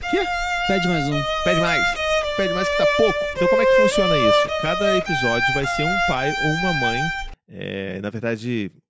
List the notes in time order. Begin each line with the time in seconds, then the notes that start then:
0.02 F5
1.11 D#5
1.66 F5
1.95 D#5
2.23 D5
3.35 C5
3.91 D5
4.48 D#5
5.05 G5
5.63 F5
6.16 G5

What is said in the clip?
Quê? Pede mais um. Pede mais. Pede mais que tá pouco. Então, como é que funciona isso? Cada episódio vai ser um pai ou uma mãe. é, na verdade,